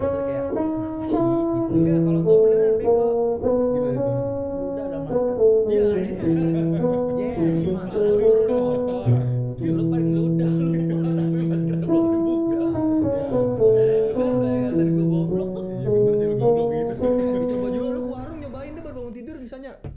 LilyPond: \new Staff \with { instrumentName = "tuba" } { \time 4/4 \tempo 4 = 106 cis'4 dis'4 e'4 e4 | a4 ais4 b4 cis'4~ | cis'4 b8 a8 gis8 fis8 e4 | b4 e8 fis8 gis8 a8 b4 |
b,4 e2.~ | e4 e'4. dis'8 cis'8 b8 | a4 b4 e4 fis4 | gis4 ais4 b2 | }